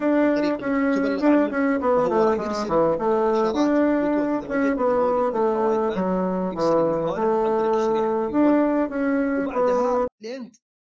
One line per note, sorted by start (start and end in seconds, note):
0.00 0.59 D4
0.60 1.19 C#4
1.20 1.49 D4
1.50 1.80 C#4
1.80 2.09 B3
2.09 2.36 A3
2.36 2.66 G#3
2.67 2.97 E3
2.98 3.53 A3
3.53 4.42 D4
4.48 4.76 C#4
4.76 5.32 B3
5.32 5.91 A3
5.95 6.54 F#3
6.54 7.13 E3
7.15 8.31 A3
8.31 8.89 D4
8.89 9.48 C#4
9.52 10.08 B3